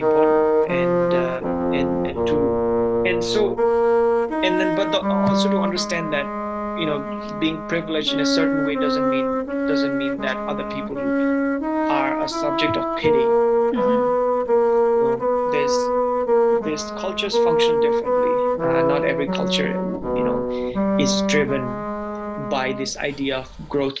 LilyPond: \new Staff \with { instrumentName = "bassoon" } { \time 4/4 \tempo 4 = 84 dis4 f4 f,4 ais,4~ | ais,4 ais4 dis'4 g4 | gis2.~ gis16 cis'8.~ | cis'16 c'4 cis'4 gis4 cis'8.~ |
cis'16 dis'4 e'4 ais4 b8.~ | b16 ais4 b4. ais8 gis8.~ | gis16 ais4 b8. e4 fis4 | b,4 g4 gis2 | }